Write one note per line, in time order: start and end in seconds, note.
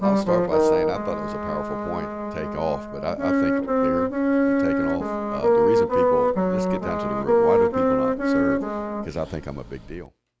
0.00 0.23 G3
0.25 0.48 F3
0.49 0.92 D#3
0.92 3.16 G#3
3.16 3.62 C#4
3.66 4.10 C4
4.10 4.98 C#4
4.98 5.41 G#3
5.41 5.86 A#3
5.88 6.33 B3
6.34 6.80 F#3
6.80 7.25 G#3
7.25 7.70 A#3
7.71 8.16 C4
8.17 8.60 C#4
8.60 9.05 G#3